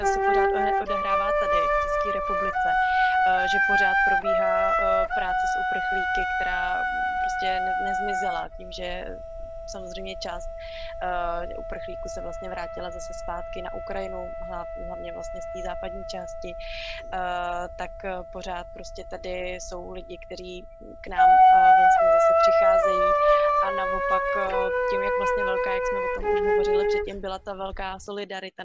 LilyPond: \new Staff \with { instrumentName = "flute" } { \time 4/4 \tempo 4 = 71 g'4 d''2 fis''4 | g''4 e''4 fis''2~ | fis''2 e''2~ | e''1~ |
e''1~ | e''1~ | e''4 fis''4 e''4 d''4 | cis''4 b'2 gis'4 | }